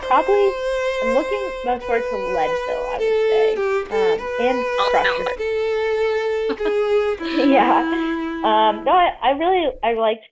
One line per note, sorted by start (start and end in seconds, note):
0.00 1.78 C5
1.80 2.98 B4
2.98 3.56 A4
3.56 3.85 G4
3.91 4.18 A4
4.18 5.37 B4
5.38 6.56 A4
6.58 7.17 G#4
7.19 8.97 E4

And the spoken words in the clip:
probably. I'm looking most forward to Leadville, I would say, um, and oh, Crusher. yeah. Um, no, I, I really I liked